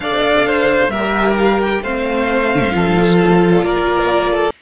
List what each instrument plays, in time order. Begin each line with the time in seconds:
0.00 cello D4, viola A4, violin D5 F5
0.46 violin C5
0.88 cello G3, viola G4, violin A#4 E5
1.38 violin F5
1.61 violin G5
1.81 cello A3, viola C4, violin C5 F5
2.72 cello F3, viola F4, violin A4
3.62 cello A#3, violin A#4 D5
4.31 violin A4